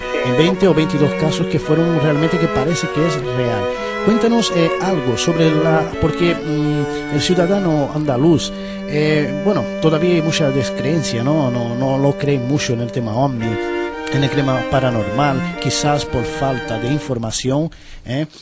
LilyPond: <<
  \new Staff \with { instrumentName = "violin" } { \time 4/4 \tempo 4 = 112 dis''4 cis''2 dis''4 | e''4 fis''8 e''8 dis''4 e''4 | cis''4 d''2 e''4 | fis''2. d''4~ |
d''1~ | d''1~ | d''4 f''4 g''2 | f''2 g''2 | }
  \new Staff \with { instrumentName = "violin" } { \time 4/4 b'4 ais'2 b'4~ | b'4 cis''4 b'2 | cis''4 b'2 a'4~ | a'2. b'4~ |
b'1~ | b'1~ | b'4 ais'2 c''4~ | c''4 ais'2. | }
  \new Staff \with { instrumentName = "viola" } { \time 4/4 fis'1 | gis'4 fis'2 gis'4 | fis'2 g'4 cis'4 | d'1 |
g'1~ | g'1~ | g'4 f'4 dis'2~ | dis'4 d'4 dis'4 d'4 | }
  \new Staff \with { instrumentName = "cello" } { \time 4/4 b4 fis2 b4 | ais8 gis8 ais4 b4 gis4 | ais4 b4 e4 a4 | d2. g4~ |
g1~ | g1~ | g4 d'4 dis'8 d'8 c'8 ais8 | gis8 f8 ais4 dis2 | }
>>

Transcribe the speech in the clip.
en 20 o 22 casos que fueron realmente que parece que es real. Cuéntanos eh, algo sobre la, porque mm, el ciudadano andaluz, eh, bueno, todavía hay mucha descreencia, ¿no? No, no lo creen mucho en el tema OVNI en el clima paranormal, quizás por falta de información, ¿eh?